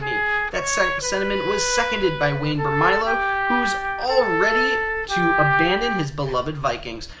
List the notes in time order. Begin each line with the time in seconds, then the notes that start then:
0.00 G#4
0.53 C#5
1.02 B4
2.57 A4
3.05 G4
4.08 A4
5.08 G4